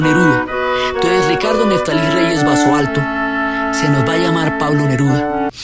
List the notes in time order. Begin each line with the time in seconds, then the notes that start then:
0.00 B2 D#4 F#4 B4
0.46 B3 F#4 B4 D#5
0.93 A#3 C#5 F#5
1.39 B3 B4 D5
1.87 C#4 E4 A4 E5
2.34 D4 F#5
2.79 A3 C#4 E5
5.03 D3 D4 F#5
5.28 C#4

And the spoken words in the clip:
Neruda. Entonces Ricardo Neftalí Reyes Vaso Alto se nos va a llamar Pablo Neruda.